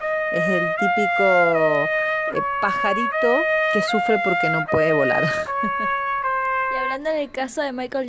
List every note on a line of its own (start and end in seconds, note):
0.00 0.77 D#5
0.77 1.53 F5
1.53 2.31 D#5
2.34 3.12 C#5
3.12 3.87 D#5
3.87 4.65 F5
4.67 5.45 D#5
5.46 6.23 C#5
6.23 7.01 C5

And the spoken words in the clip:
Es el típico eh, pajarito que sufre porque no puede volar. Y hablando en el caso de Michael